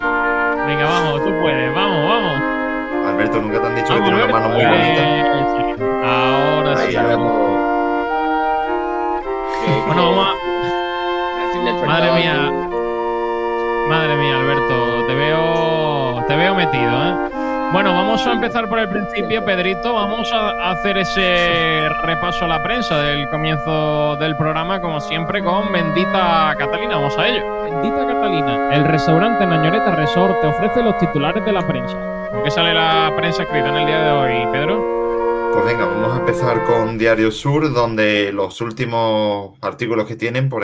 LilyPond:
<<
  \new Staff \with { instrumentName = "flute" } { \time 4/4 \tempo 4 = 52 ais'4 c''2 ais'4 | f''4 dis''4 f''4 g''8 gis''8 | ais''4 a''2 ais''4~ | ais''2 g''4 gis''8 g''8 |
f''1~ | f''2 dis''2 | f''2. dis''4~ | dis''4 f''4 cis''4 c''4 | }
  \new Staff \with { instrumentName = "oboe" } { \time 4/4 f'8 g'8 gis'2 g'4 | ais'4 c''4 ais'2 | c''2. d''4~ | d''2 ais'4 c''4 |
d''1~ | d''2 cis''4 c''4 | cis''1 | c''2~ c''8 ais'4 a'8 | }
  \new Staff \with { instrumentName = "saxophone" } { \time 4/4 d'4 dis'8 d'8 dis'8 f'8 g'4 | f'4 g'4 f'4 dis'8 f'8 | g'4 f'2.~ | f'2 g'8 f'8 dis'4 |
ais'1~ | ais'2. gis'4~ | gis'2 ais'2 | gis'8 g'8 f'2. | }
  \new Staff \with { instrumentName = "bassoon" } { \time 4/4 ais2 c'8 d'8 dis'4 | d'4 c'4 d'4 dis'4 | e'4 f'4 f4 ais4~ | ais2 dis'8 d'8 c'4 |
ais1~ | ais4. gis8 g4 gis4 | cis'4. c'8 ais8 gis8 fis4 | gis4 a4 ais4 f4 | }
>>